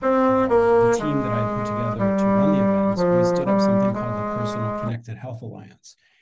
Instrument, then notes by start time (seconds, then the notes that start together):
bassoon
0.02 C4
0.49 A#3
0.98 G#3
1.98 G3
2.96 F3
3.44 G3
3.93 G#3